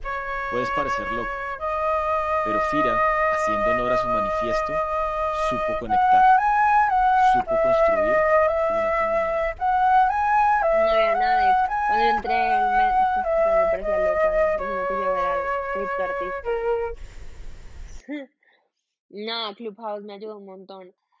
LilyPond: \new Staff \with { instrumentName = "flute" } { \time 4/4 \tempo 4 = 113 cis''2. dis''4~ | dis''1~ | dis''2. fis''4 | gis''4 fis''4 e''4 dis''4 |
e''2 fis''4 gis''4 | e''4 fis''4 gis''4 fis''4~ | fis''4 e''4 dis''4. cis''8~ | cis''2. ais'4 | }